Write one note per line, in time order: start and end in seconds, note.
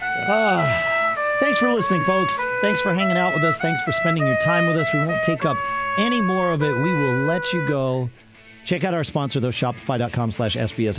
0.00 0.57 F#5
0.57 1.16 E5
1.16 1.76 D5
1.78 2.38 C#5
2.38 2.98 B4
2.99 3.59 E5
3.59 3.86 F#5
3.86 4.16 E5
4.18 4.77 D#5
4.77 5.07 E5
5.08 5.38 D#5
5.40 6.59 C#5
6.59 7.79 B4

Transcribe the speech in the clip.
yeah. Thanks for listening, folks. Thanks for hanging out with us. Thanks for spending your time with us. We won't take up any more of it. We will let you go. Check out our sponsor, though, shopify.com slash SBS.